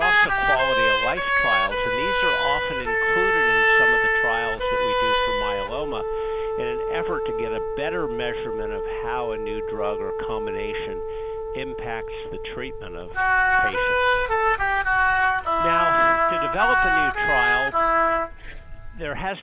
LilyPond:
\new Staff \with { instrumentName = "oboe" } { \time 4/4 \tempo 4 = 105 gis'8 g'8 c''4 cis''4 b'4~ | b'4 a'2. | b'2 a'2~ | a'1~ |
a'1~ | a'2. fis'4 | b'4 a'8 g'8 fis'4 e'4~ | e'4 fis'4 gis'4 e'4 | }